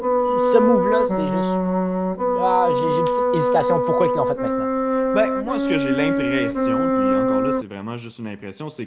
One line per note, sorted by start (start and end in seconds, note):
0.00 1.08 B3
1.08 2.17 F#3
2.17 4.35 B3
4.35 5.44 C4
5.44 6.54 C#4
6.54 7.62 C4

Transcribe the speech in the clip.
ce move-là, c'est juste. Ah, j'ai une petite hésitation. Pourquoi ils l'ont fait maintenant? Ben, moi, ce que j'ai l'impression, puis encore là, c'est vraiment juste une impression, c'est